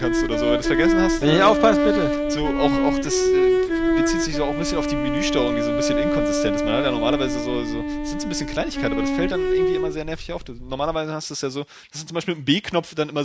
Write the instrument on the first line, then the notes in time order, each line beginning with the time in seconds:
viola
0.00 E4
0.30 D4
0.63 E4
1.20 D4
2.43 C#4
3.06 F#4
3.68 E4
4.32 D4
8.74 C#4
9.31 F#4